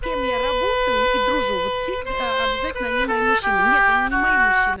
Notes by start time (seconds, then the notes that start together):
0.02 B4
2.05 C5
2.74 B4
3.07 A4
3.42 G4
4.10 F#4